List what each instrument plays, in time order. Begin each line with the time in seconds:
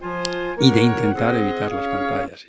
0.00 bassoon F3, clarinet F4, oboe C5, flute G#5
0.55 bassoon A#3, clarinet A#4, oboe C#5, flute F#5
1.13 bassoon C4, clarinet G#4, oboe D#5
1.69 bassoon C#4, oboe C#5, flute F5